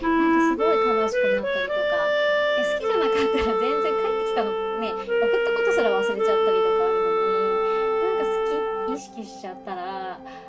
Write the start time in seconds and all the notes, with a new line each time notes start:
0.01 E4
0.56 A4
1.12 B4
1.42 C#5
1.68 D5
2.80 A4
5.06 A#4
6.16 A4